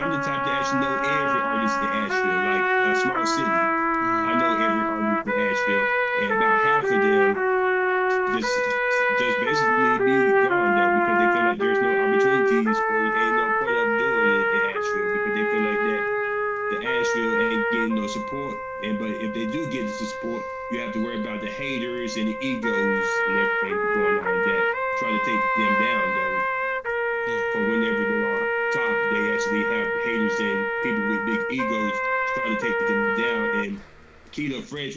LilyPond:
\new Staff \with { instrumentName = "trumpet" } { \time 4/4 \tempo 4 = 57 cis'2 fis'4 e'4~ | e'4 b'4 a'8 g'8 fis'4 | b'4 a'8 g'8 f'4 g'4 | a'4 ais'4 gis'2 |
ais'4 c''2.~ | c''4. ais'4 gis'8 ais'8 c''8~ | c''4. ais'2~ ais'8~ | ais'2 c''4 ais'4 | }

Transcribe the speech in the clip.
I'm the type to actually know every artist in Asheville, like a small city. Mhm. I know every artist in Asheville, and about half of them just just basically be gone though because they feel like there's no opportunities or ain't no point of doing it in Asheville because they feel like that the Asheville ain't getting no support. And but if they do get the support, you have to worry about the haters and the egos and everything going on that try to take them down though Yeah. from whenever they are top, they actually have haters and people with big egos try to take them down. And Keto Fresh